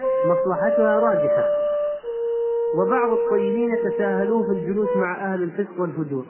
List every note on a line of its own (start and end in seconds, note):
0.00 0.50 C5
0.53 2.04 D5
2.04 4.81 A#4
4.81 5.05 B4